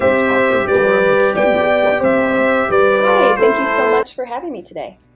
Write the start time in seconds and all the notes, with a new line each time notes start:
0.00 C4 G4 C5 E5
0.66 G3 B4 D5
1.34 B3 D5 G5
1.99 C4 C5 E5
2.69 G3 B4 D5
3.05 F4
3.36 A3 E4 A4 C5